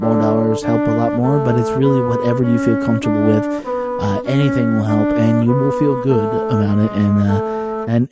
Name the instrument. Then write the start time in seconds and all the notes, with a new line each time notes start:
bassoon
0.00 D3
0.61 D4
1.21 A3
1.81 B3
2.40 C#4
3.01 D4
3.64 B3
4.23 C#4
4.86 D4
5.45 B3
6.08 A3
6.65 G#3
7.26 A3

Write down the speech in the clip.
more dollars help a lot more, but it's really whatever you feel comfortable with. Uh, anything will help and you will feel good about it. And, uh, and,